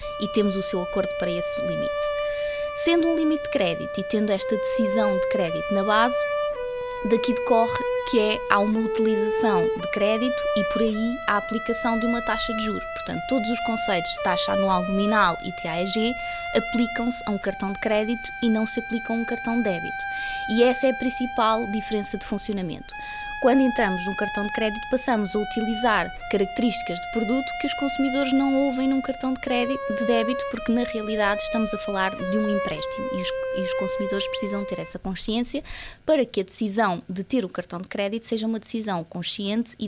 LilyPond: \new Staff \with { instrumentName = "violin" } { \time 4/4 \tempo 4 = 55 d''1 | c''4 d''4 b'2 | a'4 d''4 e''2 | f''4 d''8 dis''8 f''2 |
g''1~ | g''4 gis''2 fis''4 | f''2. cis''4 | dis''4. cis''8 c''2 | }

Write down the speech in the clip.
e temos o seu acordo para esse limite. Sendo um limite de crédito e tendo esta decisão de crédito na base, daqui decorre que é há uma utilização de crédito e por aí a aplicação de uma taxa de juro. Portanto, todos os conceitos de taxa anual nominal e TAEG aplicam-se a um cartão de crédito e não se aplicam a um cartão de débito. E essa é a principal diferença de funcionamento. Quando entramos num cartão de crédito, passamos a utilizar características de produto que os consumidores não ouvem num cartão de crédito, de débito, porque na realidade estamos a falar de um empréstimo e os, e os consumidores precisam ter essa consciência para que a decisão de ter o cartão de crédito seja uma decisão consciente e